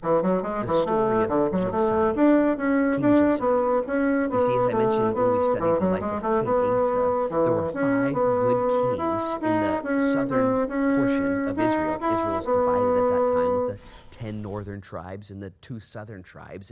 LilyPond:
\new Staff \with { instrumentName = "bassoon" } { \time 4/4 \tempo 4 = 140 e8 fis8 gis8 e8 a4 d8 fis8 | a4 d'4 cis'4 d'4 | b4 cis'4 b4 a4 | b4 e8 fis8 gis8 a8 b4~ |
b4 e4 cis'4 b4~ | b4 e'4 dis'4 cis'4 | c'4 cis'2 dis'4 | e'4 b2. | }